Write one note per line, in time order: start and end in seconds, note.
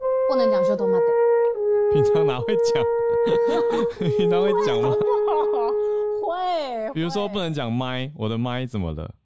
0.00 0.78 C5
0.78 1.54 A#4
1.54 2.33 G#4
2.38 3.95 A#4
3.96 6.33 G#4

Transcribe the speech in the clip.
不能讲 s h o t o m a t 平常哪会讲？平常会讲吗？会。比如说不能讲麦，我的麦怎么了？